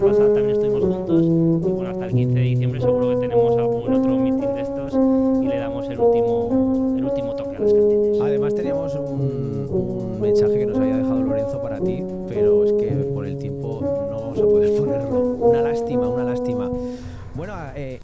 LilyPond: \new Staff \with { instrumentName = "tuba" } { \time 4/4 \tempo 4 = 113 gis4. fis8 e4 fis4 | b,4~ b,16 b4 ais4 c'8.~ | c'16 cis'4 c'4 cis'4 ais8.~ | ais16 c'4 cis'4 gis4.~ gis16~ |
gis16 cis'4 cis4 fis4 gis8.~ | gis16 c'4 cis'4 fis4 gis8.~ | gis16 cis4.~ cis16 cis'4 gis4 | cis'8 b8 ais4 b2 | }